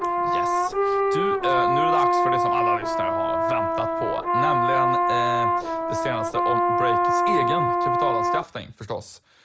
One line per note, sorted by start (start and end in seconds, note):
0.00 0.71 F4
0.71 1.41 G4
1.41 2.81 F4
2.81 4.22 E4
4.23 5.63 F4
5.63 6.33 E4
6.33 8.43 F4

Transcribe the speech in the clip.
Yes. Du, eh, nu är det dags för det som alla lyssnare har väntat på. Nämligen eh, det senaste om Breakits egen kapitalanskaffning förstås.